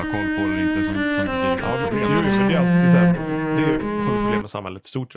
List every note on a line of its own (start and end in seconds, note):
0.00 0.94 D#4
0.94 1.26 D4
1.26 1.57 C4
1.60 1.91 A#3
1.92 2.23 G#3
2.23 2.51 G3
2.51 3.14 F3
3.16 3.80 D#3
3.81 4.42 G#3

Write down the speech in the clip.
har koll på eller inte som, som det blir liksom ja, problem. Jo, men det är alltid så här, det har vi problem med samhället i stort.